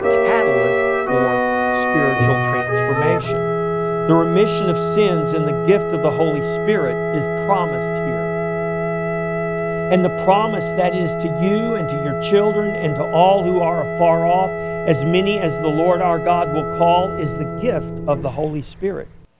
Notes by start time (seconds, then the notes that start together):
0.00 A#3 G4 C#5 E5
1.06 B3 F#4 B4 D#5
2.18 B2
2.68 G#4
2.94 A4
3.20 E3 G#4 E5